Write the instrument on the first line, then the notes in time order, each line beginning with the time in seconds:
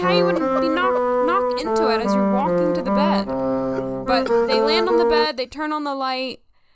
bassoon
0.01 F3
0.39 C4
0.79 B3
1.64 A3
2.02 G3
2.43 F3
2.85 G3
3.24 C3
4.05 C4
4.27 A#3
4.47 A3
4.87 A#3